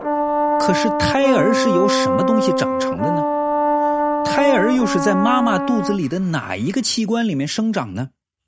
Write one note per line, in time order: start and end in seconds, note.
0.00 1.18 D4
1.18 2.97 C4
2.97 4.77 D4
4.79 5.99 C#4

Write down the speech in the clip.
可是胎儿是由什么东西长成的呢？胎儿又是在妈妈肚子里的哪一个器官里面生长呢？